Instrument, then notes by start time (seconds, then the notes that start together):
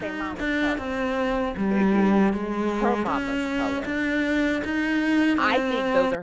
cello
0.00 D#4
0.39 D4
0.77 C4
1.57 G3
2.33 G#3
3.06 C#4
3.85 D4
4.64 D#4
5.37 C4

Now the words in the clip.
their mama's color. They do. Her mama's color. I think those are